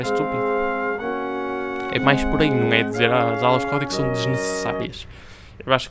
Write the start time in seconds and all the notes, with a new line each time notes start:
0.00 G#3 C4 G#4 F5
0.99 A#3 C#4 F#4 F#5
1.96 G#3 C4 G#4
2.91 C#4 F5
3.89 F#3 A#4 D#5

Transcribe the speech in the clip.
estúpido. É mais por aí, não é dizer ah, as aulas de código são desnecessárias. Eu acho